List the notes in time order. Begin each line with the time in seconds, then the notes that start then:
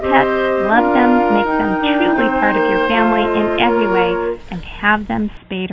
0.00 C4 G4 C5 D#5
0.70 D4 F4 A#4 F5
1.43 D#4 G5
1.80 D4
2.16 C4 C5
2.52 A#3
2.89 A3 F4 F5
3.24 D#5
3.60 A#3 A#4 C#5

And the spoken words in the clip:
pets, love them, make them truly part of your family in every way, and have them spayed